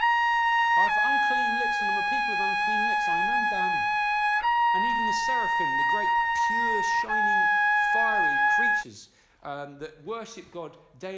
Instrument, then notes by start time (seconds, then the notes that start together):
trumpet
0.00 A#5
0.89 G#5
4.42 A#5
7.07 G#5